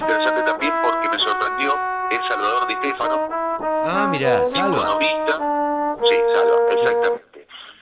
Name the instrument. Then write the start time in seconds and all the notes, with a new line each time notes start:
trombone
0.00 D#4
0.59 E4
1.20 F#4
3.02 D#4
3.30 E4
3.61 D#4
3.91 C#4
4.20 B3
4.50 C#4
4.82 D#4
5.38 D4
5.99 A#3